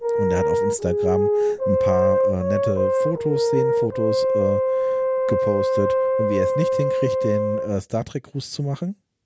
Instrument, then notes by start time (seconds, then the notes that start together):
horn
0.00 A#4
0.79 G#4
1.58 C5
2.37 C#5
2.76 C5
3.15 A#4
3.91 C5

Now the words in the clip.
Und er hat auf Instagram ein paar äh, nette Fotos, Szenenfotos äh, gepostet. Und wie er es nicht hinkriegt, den äh, Star Trek-Gruß zu machen.